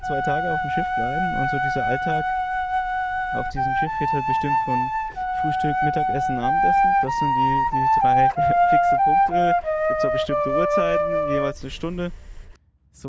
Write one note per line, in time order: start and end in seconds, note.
0.00 3.51 F#5
3.55 3.85 G5
3.85 5.13 A5
5.13 6.41 F#5
6.41 7.05 G5
7.06 7.69 A#5
7.71 8.00 A5
8.00 8.32 G5
8.35 8.97 F5
8.97 9.29 G5
9.30 9.62 F5
9.63 10.26 D#5
10.27 11.55 D5